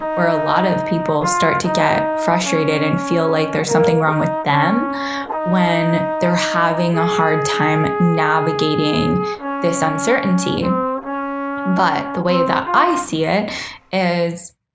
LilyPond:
\new Staff \with { instrumentName = "trombone" } { \time 4/4 \tempo 4 = 147 dis'2. f'4 | dis'2 cis'2~ | cis'4 ais4 dis'4 cis'4~ | cis'4 dis'2.~ |
dis'4 gis'2.~ | gis'2. cis'4~ | cis'2 c'4 cis'4~ | cis'2 c'4 f'4 | }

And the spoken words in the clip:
or a lot of people start to get frustrated and feel like there's something wrong with them when they're having a hard time navigating this uncertainty. But the way that I see it is